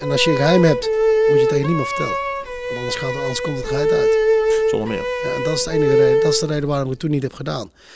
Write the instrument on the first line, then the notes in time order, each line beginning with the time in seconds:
viola
0.00 B4
0.81 A4
1.63 C#5
2.45 B4
3.63 A4
4.86 B4
5.69 A4